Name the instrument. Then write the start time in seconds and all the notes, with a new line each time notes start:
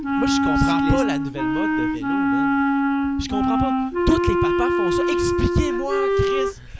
clarinet
0.00 C#4
1.35 D#4
1.98 C#4
3.26 C4
3.92 F4
5.87 G4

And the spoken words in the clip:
Moi, je comprends Cycliste. pas la nouvelle mode de vélo, man. Je comprends pas. Tous les papas font ça. Expliquez-moi, Chris.